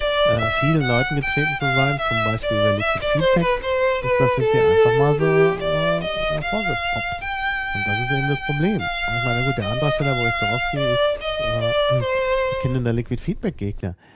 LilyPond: \new Staff \with { instrumentName = "violin" } { \time 4/4 \tempo 4 = 150 d''4 e''4 fis''4 g''4 | f''4 e''4 d''4 e''8 d''8 | c''8 b'8 c''4 b'4 a'4~ | a'4 g'4 d''4 dis''4 |
f''2 g''2~ | g''2 f''2 | dis''4 f''2 d''4 | dis''4 d''4 c''2 | }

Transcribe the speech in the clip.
äh, vielen Leuten getreten zu sein, zum Beispiel über Liquid Feedback, ist das jetzt hier einfach mal so äh, hervorgepoppt. Und das ist eben das Problem. Ich meine, gut, der Antragsteller Boris Dorowski ist äh, bekennender Liquid Feedback Gegner.